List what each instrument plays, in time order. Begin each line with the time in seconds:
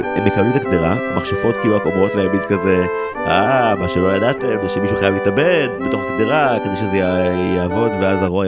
0.00 tuba B3, trombone D4, horn G4, trumpet G5
0.62 trombone C4, tuba C4, trumpet E5
0.92 trombone G4, horn C5
1.25 tuba G3, horn B4, trumpet D5
1.56 trombone F4
1.85 tuba G#3, trombone E4, trumpet E5
2.16 trumpet D5
2.49 tuba A3, horn A4, trumpet C5
3.14 tuba B3, trombone D4, horn G4, trumpet D5
3.75 trombone C4, tuba C4, trumpet E5
4.38 tuba G3, trombone B3, trumpet D5
5.76 tuba C4, trombone C4, trumpet E5
6.40 tuba B3, trombone D4, trumpet G5
7.03 tuba C#4, trombone E4, horn A4
7.68 trombone D4, tuba D4, trumpet F#5